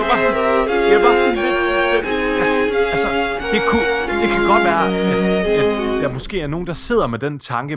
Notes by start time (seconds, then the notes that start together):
0.00 C4 G#4 C5 E5
0.32 G4 A#4
0.65 C#4 F4 G#4 F5
1.00 C4
1.34 A#3 C#5 G5
2.02 C4 D#4 G#4 G#5
2.68 C#4 F5
3.39 A#3 A#4 F#5
4.07 G#3 F4 F5
4.76 F#3 A#4 D#5
5.43 G#3 C4 G#4
5.77 F#4